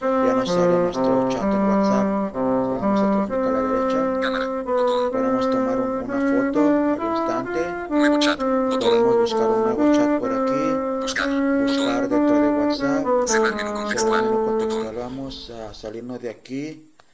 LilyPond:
\new Staff \with { instrumentName = "bassoon" } { \time 4/4 \tempo 4 = 129 c'4 f4 c4 g4~ | g4 c4 g4 c'4~ | c'2 b4 c'4~ | c'4 cis'4 d'4 e'4 |
f'4 d'4 c'4 ais4 | a4 d'4 c'2 | cis'2 d'4. cis'8 | b8 a8 gis4 a2 | }